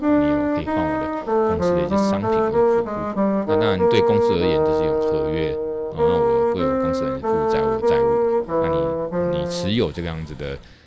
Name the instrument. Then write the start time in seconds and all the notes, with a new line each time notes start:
bassoon
0.00 D4
0.66 D#4
1.25 A3
1.58 F3
1.88 G3
2.21 A3
2.51 A#3
2.85 G#3
3.14 G3
3.45 D#3
3.77 A#3
4.38 D#3
5.97 A#3
6.57 C4
7.22 A3
7.80 A#3
8.47 E3
9.11 F3